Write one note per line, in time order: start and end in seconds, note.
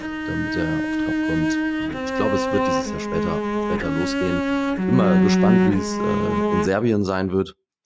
0.00 1.90 D#4
1.93 2.85 C4
2.85 3.80 G#3
3.81 4.76 C#4
4.77 5.72 F#3
5.74 6.67 G#3